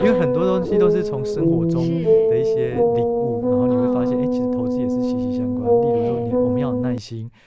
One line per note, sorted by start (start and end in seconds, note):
0.00 0.66 B3
0.68 1.37 G#3
1.38 2.03 E3
2.03 2.71 A3
2.74 3.42 A#3
3.42 5.63 B3
5.63 6.30 A#3
6.30 6.98 B3